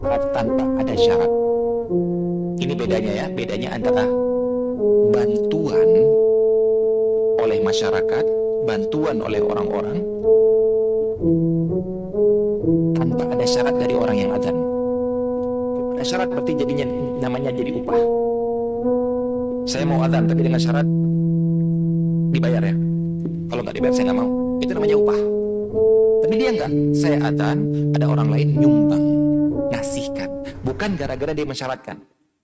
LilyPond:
\new Staff \with { instrumentName = "tuba" } { \time 4/4 \tempo 4 = 63 cis'8 c'8 ais4 f4 fis4 | b4 gis4 a2~ | a4.~ a16 gis4 a4 e16~ | e16 fis8 gis8 e8 b2~ b16~ |
b2~ b8. ais4 b16~ | b8. e2.~ e16~ | e4 b4 gis4 a4 | d2 d'4 cis'4 | }